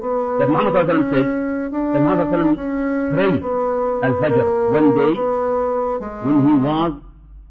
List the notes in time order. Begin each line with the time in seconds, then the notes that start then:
0.00 B3
0.85 C#4
1.70 D4
2.55 C#4
3.41 B3
4.28 A#3
5.14 B3
5.99 G#3